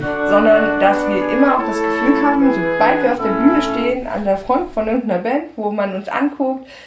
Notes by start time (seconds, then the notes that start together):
0.00 D3 D4 F#4 D5
0.83 B3
1.20 G#4
1.55 A3 E4 A4 C#5
2.36 E3 G#4 B4
2.78 D4
3.17 A2 C#4 E4 A4